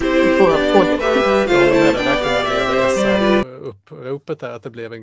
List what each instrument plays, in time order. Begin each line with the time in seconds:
0.00 cello C4, viola E4, violin G4 C5
0.49 cello B3, viola D4, violin D5
0.98 cello A3, viola G4, violin B4 E5
1.24 cello G3
1.46 cello A3, viola F4, violin C5 F5
1.70 viola E4, violin A5
1.93 cello B3, viola D4, violin D5 G5
2.19 viola G4, violin F5
2.44 cello C4, violin E5
2.71 violin C5
2.95 cello G3, violin D5
3.19 viola F4, violin B4